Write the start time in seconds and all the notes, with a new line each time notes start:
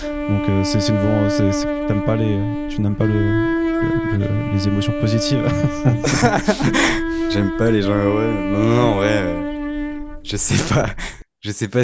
0.00 D4
2.99 E4
4.18 D4
6.64 E4
7.80 D4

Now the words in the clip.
Donc euh, c'est, une volonté, c'est, t'aimes pas les, tu n'aimes pas le, les émotions positives. J'aime pas les gens heureux. Non non, non en vrai, je sais pas, je sais pas.